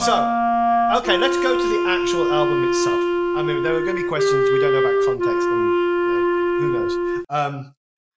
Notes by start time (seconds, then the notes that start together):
0.00 A#3
1.04 F4
4.15 G4
5.17 F4